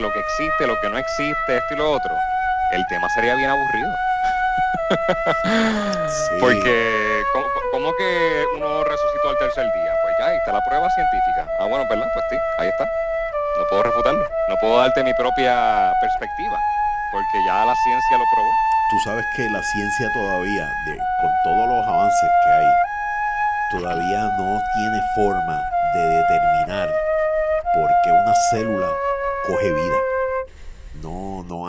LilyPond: \new Staff \with { instrumentName = "flute" } { \time 4/4 \tempo 4 = 63 dis''4 e''4 fis''4 gis''4 | fis''4 e''4 dis''4 cis''4 | b'4 d''4 e''4 fis''4 | e''2 d''4 e''4 |
fis''4 gis''4 a''2 | gis''2 fis''4 f''4 | gis''4 fis''2 f''4 | dis''4 f''4 cis''4 c''4 | }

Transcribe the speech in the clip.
lo que existe, lo que no existe, esto y lo otro, el tema sería bien aburrido. Porque, ¿cómo, que uno resucitó al tercer día? Pues ya, ahí está la prueba científica. Ah, bueno, ¿verdad? Pues sí, ahí está. No puedo refutarlo. No puedo darte mi propia perspectiva, porque ya la ciencia lo probó. Tú sabes que la ciencia todavía, de, con todos los avances que hay, todavía no tiene forma de determinar por qué una célula coge vida. No, no